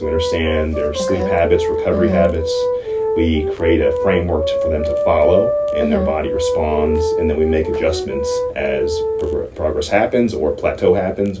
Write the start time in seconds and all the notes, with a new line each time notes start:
0.00 B4
0.43 C5
0.72 D5
0.94 C5
1.18 B4
1.42 A4
1.90 D5
2.11 C5
2.36 B4
2.83 A4
3.33 G4
3.58 A4
3.79 B4
4.27 C#5
4.75 D5
5.94 C#5
6.18 B4
6.66 A4
7.37 G4
7.63 A4
7.85 F#4
8.08 B4
8.56 A4